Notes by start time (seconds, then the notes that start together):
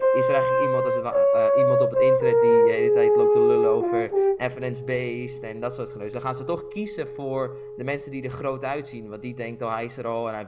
0.00 C5
1.10 C#5
1.93 C5
2.20 A#4
2.74 G#4
3.80 F4
4.11 G4
4.37 G#4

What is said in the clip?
is er eigenlijk iemand, als het eh, iemand op het internet die de hele tijd loopt te lullen over evidence-based en dat soort geneus. Dan gaan ze toch kiezen voor de mensen die er groot uitzien. Want die denkt, oh hij is er al en hij